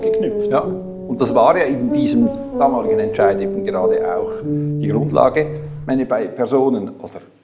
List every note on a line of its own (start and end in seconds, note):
0.00 0.29 A3
0.29 0.60 G#3
0.64 1.25 F#3
1.25 1.87 C#4
1.87 2.19 D4
2.20 2.52 C#4
2.52 2.84 B3
2.84 3.15 A3
3.17 3.80 G3
3.80 4.42 A3
4.42 5.05 D3